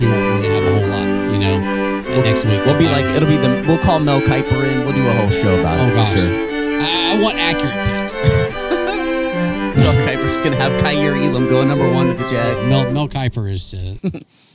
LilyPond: <<
  \new Staff \with { instrumentName = "violin" } { \time 4/4 \tempo 4 = 148 b'4 a'4 g'4. a'8 | b'4 c''4 d''4 e''4 | d''4 a''4 g''4 fis''4 | g''4 fis''4 g''2 |
fis''8 g''8 a''4 g''2 | fis''4 g''2. | f''4 e''4 d''2 | c''2 e''4 d''4 | }
  \new Staff \with { instrumentName = "violin" } { \time 4/4 g'4 fis'4 d'2 | g'4 fis'4 g'2~ | g'2 a'2 | b'4 a'4 g'4 a'4~ |
a'2 d''2 | c''4 d''4 c''4. b'8 | a'4 g'8 c''4. b'4 | g'4 a'8 b'8 c''4. b'8 | }
  \new Staff \with { instrumentName = "viola" } { \time 4/4 d'4. c'8 b4. c'8 | d'4 c'4 d'4 c'4 | b4 c'8 d'8 e'4 d'4~ | d'4 cis'4 d'4 e'4 |
d'4 e'4 d'4 b'4 | a'4 g'8 f'8 e'4 d'4 | c'8 d'8 e'4 a'4 g'8 f'8 | e'4 f'4 g'4.~ g'16 f'16 | }
  \new Staff \with { instrumentName = "cello" } { \time 4/4 g4 d4 g,4 g4~ | g4 a4 b4 c'4 | g4 c'4 cis'4 d'4 | g4 a4 b4 cis'4 |
d'4 cis'4 b4 g4 | a4 b4 c'4 f8 g8 | a8 b8 c'4 fis4 g4 | c4 f4 c4 g4 | }
>>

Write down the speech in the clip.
we won't really have a whole lot, you know, that we'll, next week. we'll be like week. it'll be the we'll call Mel Kiper in. We'll do a whole show about it. Oh for gosh. sure. I, I want accurate picks. Mel Kiper's gonna have Kaiir Elam go number one to the Jags. Mel Mel Kiper is uh,